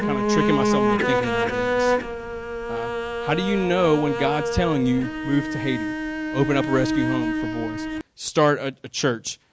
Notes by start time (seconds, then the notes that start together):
0.00 G#3
1.02 B3
1.23 A#3
1.49 B3
2.00 A#3
5.01 D#4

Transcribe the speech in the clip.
kind of tricking myself into thinking that it is. Uh, how do you know when God's telling you move to Haiti, open up a rescue home for boys, start a, a church?